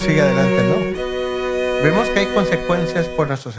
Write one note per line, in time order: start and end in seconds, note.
0.00 0.93 F#3
0.00 3.29 F#4
0.00 0.93 A#4
0.00 0.94 C#5
0.94 3.29 B3
0.94 3.29 B4
0.94 3.29 D#5